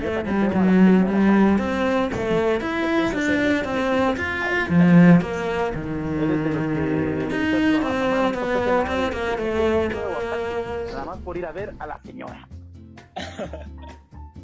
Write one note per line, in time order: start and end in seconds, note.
0.00 0.25 A3
0.25 0.51 G3
0.54 1.06 F#3
1.06 1.58 G3
1.58 2.10 C4
2.12 2.60 A3
2.60 3.12 E4
3.13 3.64 D4
3.64 4.16 C4
4.16 4.68 F4
4.69 5.21 F3
5.21 5.73 A#3
5.74 7.30 D#3
7.30 7.81 D#4
7.81 8.34 C4
8.34 8.86 B3
8.86 9.12 C4
9.12 9.38 A#3
9.38 9.90 A3
9.92 10.97 A#3